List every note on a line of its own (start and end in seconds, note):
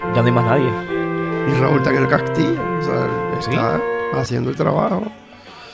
0.00 0.87 F3
0.00 0.84 F4
0.00 0.85 A4
0.00 3.41 C5
0.87 1.72 E3
0.87 1.28 G4
0.87 1.70 G4
1.28 1.71 A4
1.70 2.57 C3
1.70 2.12 F4
1.70 2.58 A#4
2.13 2.55 E4
2.55 3.41 F3
2.55 4.26 F4
2.55 3.45 A4
3.41 4.26 A#3
3.41 4.26 A#4
3.41 4.26 C#5